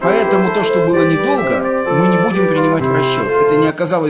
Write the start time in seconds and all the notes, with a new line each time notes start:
0.00 C4 E4 G4 C5
0.25 B3
0.44 A3 A4
0.67 C5
0.92 G3 G4 D5
1.17 B4
1.37 C4 C5 E5
1.63 D5
1.85 F3 A4
2.32 G3 G4 B4
2.55 F4
2.78 C3 E4 G4 C5
3.23 A3 F4 A4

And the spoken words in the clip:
поэтому то, что было недолго, мы не будем принимать в расчет. Это не оказало